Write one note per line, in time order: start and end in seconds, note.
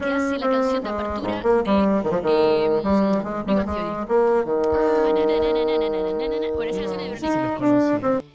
0.00 0.39 C#4
0.41 0.81 C4
0.83 1.22 G#3
1.22 1.42 G#2
1.42 1.63 A#3
1.65 2.03 G3
2.03 2.10 D#3
2.10 2.20 F3
2.22 2.82 D#3
2.83 3.23 G3
3.23 3.43 G#3
3.46 3.65 G3
3.65 4.06 G#3
4.08 4.44 A#3
4.44 7.18 D#3
7.21 7.60 D#4
7.60 8.00 D4
8.01 8.20 C4